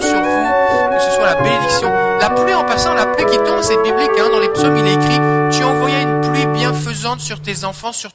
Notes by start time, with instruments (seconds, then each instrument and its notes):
0.00 tuba D4, trombone F#4, horn A4, trumpet F#5
0.21 horn B4, trumpet G#5
0.44 tuba C#4, horn C#5, trumpet A5
0.71 tuba B3
0.90 tuba C#4, trumpet G#5
1.37 tuba C#3, trombone F4
1.61 horn B4
1.81 tuba F#3, trombone F#4, horn A#4, trumpet F#5
2.27 tuba B3, horn B4, trumpet D5
3.18 tuba G#3, trombone E4
3.64 tuba A3, horn A4, trumpet C#5
3.87 trombone F#4
4.08 trombone G4
4.51 tuba D3, trombone F#4, trumpet D5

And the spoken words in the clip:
sur vous, que ce soit la bénédiction. La pluie, en passant, la pluie qui tombe, c'est biblique. Hein. Dans les psaumes, il est écrit, tu envoyais une pluie bienfaisante sur tes enfants, sur